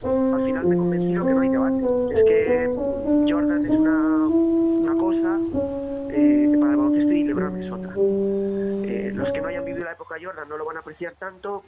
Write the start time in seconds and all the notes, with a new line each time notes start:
0.03 C4
0.62 F3
1.21 C4
1.82 B3
2.13 A3
2.46 B3
2.76 C#4
3.05 D4
3.68 D#4
4.28 E4
5.53 C#4
6.13 D4
7.34 F#3
7.95 G3
9.18 C#4